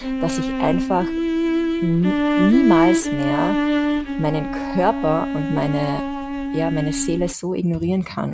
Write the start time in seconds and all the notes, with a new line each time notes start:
0.01 C4
0.99 E4
2.03 D4
2.51 E4
3.03 D4
4.05 C#4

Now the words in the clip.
dass ich einfach niemals mehr meinen Körper und meine ja meine Seele so ignorieren kann.